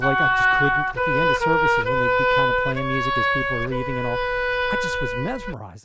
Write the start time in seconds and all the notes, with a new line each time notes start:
0.00 F#4
0.96 B4
1.39 A#4
1.85 B4
2.75 C#5
3.70 B4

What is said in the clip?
like, I just couldn't. At the end of services, when they'd be kind of playing music as people are leaving and all, I just was mesmerized.